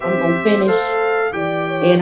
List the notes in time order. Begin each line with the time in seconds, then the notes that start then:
0.00 C4 G4 C5 E5
0.65 A3 A4 F5
1.32 E3 G4 D5 G5
1.68 C#5